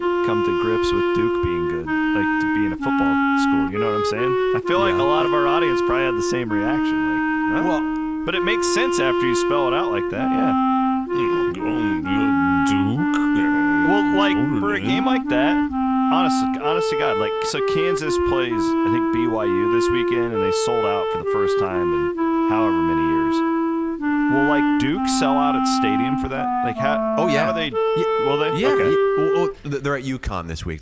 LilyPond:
\new Staff \with { instrumentName = "clarinet" } { \time 4/4 \tempo 4 = 65 f'2 dis'4 cis'4 | gis'8 fis'8 f'2 dis'4~ | dis'4 f'2 c'4 | f'8 dis'8 cis'4 d'2 |
c'8 d'8 c'4 a'4 g'8 f'8 | e'4 f'4 a'4 g'8 f'8 | e'2 d'4 c'4~ | c'8 b8 a4 a'4 g'4 | }